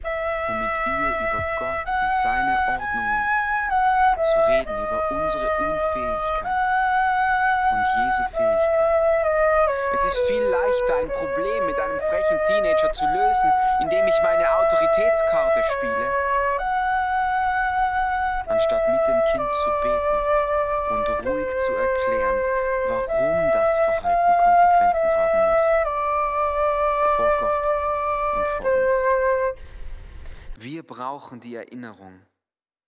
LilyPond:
\new Staff \with { instrumentName = "flute" } { \time 4/4 \tempo 4 = 65 e''2 fis''4 gis''4 | fis''8 e''8 dis''2 fis''4~ | fis''4 e''4 dis''8 cis''8 b'4 | cis''4 dis''4 fis''4 e''4~ |
e''4 cis''4 fis''2 | e''4 d''2 c''4~ | c''4 e''4 f''4 e''4 | d''2. c''4 | }